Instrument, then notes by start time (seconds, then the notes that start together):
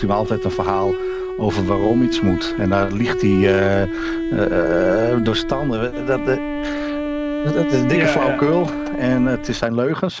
viola
0.00 F#4
1.47 E4
2.96 F#4
3.71 E4
5.90 D4